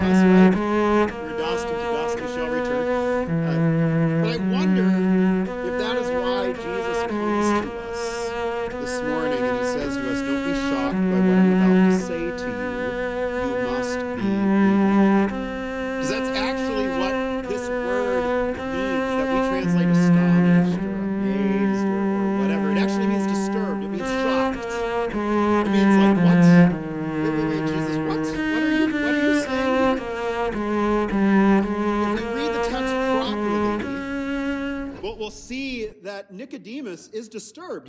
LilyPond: \new Staff \with { instrumentName = "cello" } { \time 4/4 \tempo 4 = 55 fis8 gis8 ais4 b4 e4 | fis4 b4 ais8 gis8 ais4 | b4 cis'4 fis4 b4~ | b4 g4 c'2 |
b4 c'4 f4 g4~ | g2 c'8 ais8 gis8 g8 | f8 dis4. dis'8 d'8 c'8 ais8 | gis8 g8 gis8 ais8 c'8 gis8 cis'4 | }